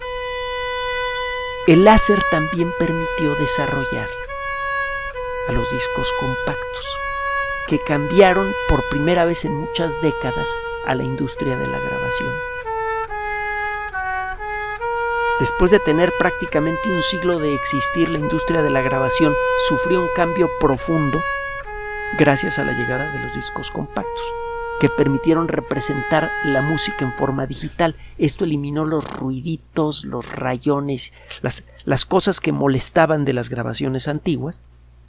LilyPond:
\new Staff \with { instrumentName = "oboe" } { \time 4/4 \tempo 4 = 70 b'2 cis''4 b'4~ | b'4 cis''4 b'2 | cis''4 b'2 ais'4~ | ais'4~ ais'16 b'4. a'8 gis'8.~ |
gis'16 fis'8 gis'8 ais'4 b'4 c''8.~ | c''16 cis''4 b'2~ b'8.~ | b'16 cis''4 gis'2~ gis'8. | ais'2 gis'2 | }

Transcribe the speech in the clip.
El láser también permitió desarrollar a los discos compactos, que cambiaron por primera vez en muchas décadas a la industria de la grabación. Después de tener prácticamente un siglo de existir, la industria de la grabación sufrió un cambio profundo gracias a la llegada de los discos compactos, que permitieron representar la música en forma digital. Esto eliminó los ruiditos, los rayones, las, cosas que molestaban de las grabaciones antiguas,